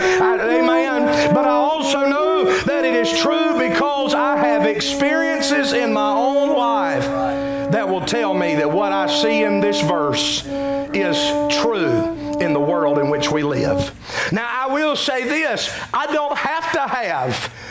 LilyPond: \new Staff \with { instrumentName = "horn" } { \time 4/4 \tempo 4 = 138 fis'4 e'4 d'2 | cis'4 fis'4 e'2~ | e'4 d'2 cis'4~ | cis'1~ |
cis'2~ cis'8 d'4.~ | d'1 | cis'4 d'2 e'4 | d'2. cis'4 | }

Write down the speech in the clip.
I, amen. But I also know that it is true because I have experiences in my own life that will tell me that what I see in this verse is true in the world in which we live. Now, I will say this I don't have to have